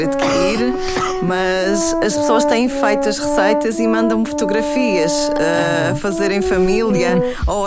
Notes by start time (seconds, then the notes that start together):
0.01 C#4
0.53 F#4
1.61 E4
2.08 D4
2.64 C#4
3.16 D4
3.69 E4
4.21 D4
6.06 E4
6.32 F#4
6.83 B3